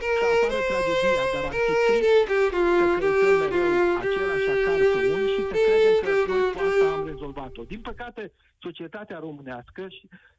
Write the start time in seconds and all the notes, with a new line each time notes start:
0.00 A#4
0.49 C5
1.51 A#4
2.01 A4
2.28 G4
2.52 F4
3.00 G4
3.50 F4
4.02 G4
5.53 A4
6.05 G4
6.28 F#4
6.58 G4